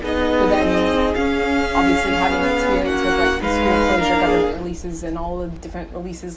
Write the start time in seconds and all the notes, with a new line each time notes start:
0.00 B3 D#4 G#4 D#5
0.57 C4
1.14 C#4 F5
2.29 B3
2.82 A#3 F#4 F#5
3.41 G#3 D#4 B4 F5
3.98 A#3 D4 A#4
4.25 G#4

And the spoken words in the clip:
But then, obviously, having experience with like the school closure government releases and all the different releases,